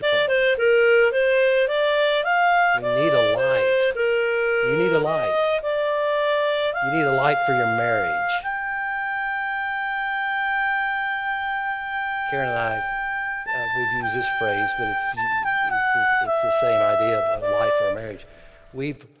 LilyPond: \new Staff \with { instrumentName = "clarinet" } { \time 4/4 \tempo 4 = 107 d''8 c''8 ais'4 c''4 d''4 | f''4 d''4 c''4 ais'4~ | ais'4 dis''4 d''2 | f''2. g''4~ |
g''1~ | g''1 | a''4 g''2 a''8 g''8 | fis''4 e''2 d''4 | }